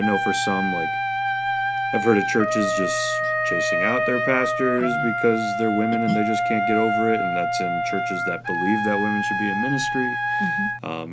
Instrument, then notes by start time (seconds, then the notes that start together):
trumpet
0.00 G5
2.39 D#5
4.81 F5
8.43 G#5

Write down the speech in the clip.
know for some, like, I've heard of churches just chasing out their pastors because they're women and they just can't get over it, and that's in churches that believe that women should be in ministry. Um,